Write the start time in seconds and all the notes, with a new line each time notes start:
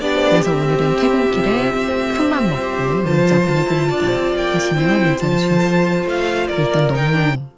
0.00 B3 D4 G4 D5
0.42 C4 E5
1.30 C3
1.73 C4
2.59 G4 C5
3.04 F3 F4 A5
3.48 F4
3.66 E4
3.88 D4 D5
4.13 C4
4.35 A#3 G5
4.75 C4 E4 C5
5.19 F3 F4 A5
6.05 A3 F5
6.47 A#3 A#4 D5
6.93 D#3 D#4 G5
7.13 D4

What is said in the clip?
그래서 오늘은 퇴근길에 큰맘 먹고 문자 보내봅니다. 하시며 문자를 주셨어요. 일단 너무